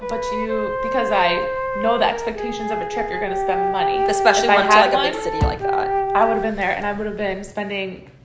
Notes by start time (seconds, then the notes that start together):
0.00 B4
0.47 C5
2.09 A#4
2.35 G#4
3.26 G4
5.11 A4
5.59 G4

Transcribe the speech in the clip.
But you, because I know the expectations of a trip, you're going to spend money. Especially If I went to like a big one, city like that. I would have been there, and I would have been spending